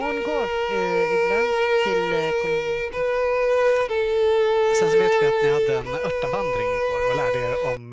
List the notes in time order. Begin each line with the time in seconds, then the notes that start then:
0.00 A#4
2.92 B4
3.88 A4
5.85 B4